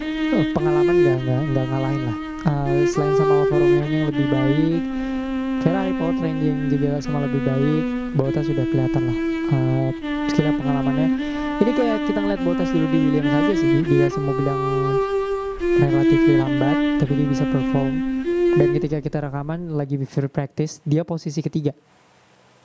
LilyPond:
\new Staff \with { instrumentName = "viola" } { \time 4/4 \tempo 4 = 102 dis'4 f'4 dis'2~ | dis'8 f'8 g'4 f'8 dis'8 d'4 | c'1 | b2 e'2~ |
e'4 d'4 c'4 d'4~ | d'4 c'4. d'8 e'8 f'8 | g'2~ g'8 f'8 e'4 | d'4 c'2 f'4 | }